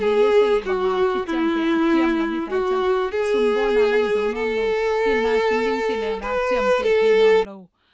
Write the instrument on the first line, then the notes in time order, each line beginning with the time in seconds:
violin
0.00 G#4
0.65 F#4
1.26 E4
2.49 F#4
3.11 G#4
4.34 A4
6.22 B4
6.83 A4